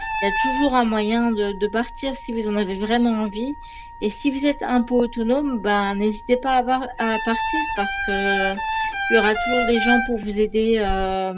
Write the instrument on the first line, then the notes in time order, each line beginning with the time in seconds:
violin
0.00 A5
0.76 A#5
6.98 A5
7.76 G5
8.56 A5
8.92 G5
9.34 F5
9.73 G5